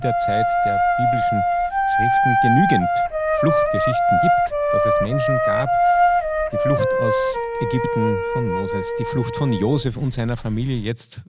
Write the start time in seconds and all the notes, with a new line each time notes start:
0.00 F5
1.70 G5
2.80 F5
3.10 D#5
3.38 D5
3.65 D#5
3.92 F5
4.50 D5
5.07 D#5
5.64 F5
6.21 D#5
6.51 D5
6.78 C5
7.33 A#4